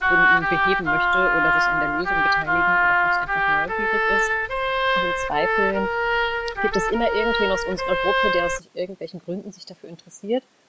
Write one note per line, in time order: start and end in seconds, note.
0.01 0.41 F#4
0.41 0.81 G4
0.85 2.04 F4
2.04 2.45 G4
2.45 3.27 F4
3.27 3.67 G4
3.68 4.49 A4
4.49 5.31 C5
5.32 5.73 A4
5.73 6.55 A#4
6.55 6.71 G4
6.71 6.91 A4
6.93 7.75 A#4
7.77 8.59 C5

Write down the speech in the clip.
Gründen beheben möchte oder sich an der Lösung beteiligen oder vielleicht einfach neugierig ist. Und im Zweifel gibt es immer irgendwen aus unserer Gruppe, der aus irgendwelchen Gründen sich dafür interessiert.